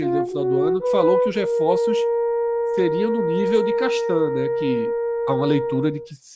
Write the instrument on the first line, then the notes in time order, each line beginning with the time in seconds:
horn
0.00 F4
0.27 F#4
0.80 B4
1.34 A#4